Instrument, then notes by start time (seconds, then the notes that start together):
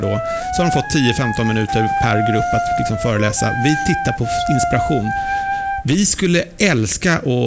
flute
0.00 E5
0.40 F#5
0.81 G#5
1.66 G5
2.07 F5
2.90 E5
3.14 C5
3.35 G5
4.22 F5
5.02 G5